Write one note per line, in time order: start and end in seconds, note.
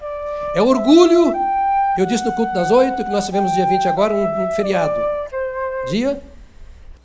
0.00 0.66 D5
0.68 1.33 E5
1.33 1.98 G5
1.98 3.29 F#5
3.31 3.96 G5
3.96 4.62 E5
4.62 5.28 D5
5.31 5.97 C5